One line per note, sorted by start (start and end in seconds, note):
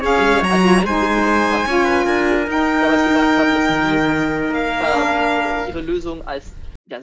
0.00 0.41 C#4
0.00 0.42 G#4
0.00 0.82 C#5
0.00 0.43 F5
0.41 0.82 F#3
0.41 0.61 F#4
0.41 0.84 A#5
0.61 0.81 F4
0.83 1.65 G#3
0.83 1.66 D#4
0.83 1.67 C5
0.83 2.49 G#5
1.66 2.06 C#4
1.66 2.46 F4
1.66 1.84 C#5
1.84 2.04 B4
2.05 2.47 D4
2.05 5.72 A#4
2.46 4.88 D#4
2.46 3.69 D#4
2.46 4.53 G5
3.69 4.49 D#3
4.49 5.71 A#3
4.49 5.75 F5
4.88 5.70 D4